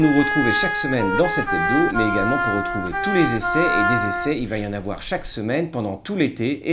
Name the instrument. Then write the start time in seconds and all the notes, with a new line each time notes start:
oboe
0.00 G#4
0.98 A#4
1.22 G#4
1.45 G4
1.93 F4
2.91 G4
3.40 F4